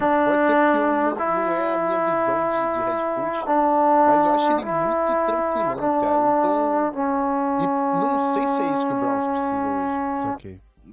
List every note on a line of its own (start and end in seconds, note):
0.00 1.15 D4
1.18 3.46 E4
3.46 4.61 D4
4.62 5.77 E4
5.77 6.92 D4
6.92 10.38 C#4